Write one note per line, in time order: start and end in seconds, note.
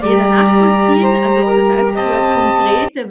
0.00 1.95 G3
0.00 2.89 G4
0.00 0.97 D5
0.00 1.96 A#5
1.01 1.44 C5
1.44 1.93 A#4
1.94 2.89 C4
1.94 2.89 D#5
1.94 2.89 A5